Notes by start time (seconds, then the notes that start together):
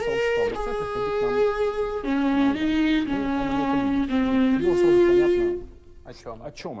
0.00 A#4
0.54 G#4
2.04 C#4
2.54 D#4
3.06 C#4
4.09 C4
4.59 F4